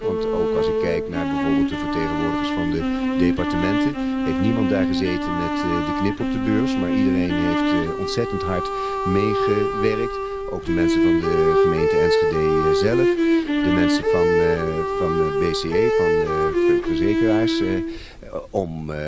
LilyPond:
\new Staff \with { instrumentName = "viola" } { \time 4/4 \tempo 4 = 107 a2 cis'4 d'4~ | d'4 c'4 d'4 c'4~ | c'4 d'2 c'4~ | c'4 d'4 g'2~ |
g'2. e'4 | g'4 a'4 g'4 f'8 e'8 | d'4 a'4 g'2 | a'4 g'8 f'8 e'2 | }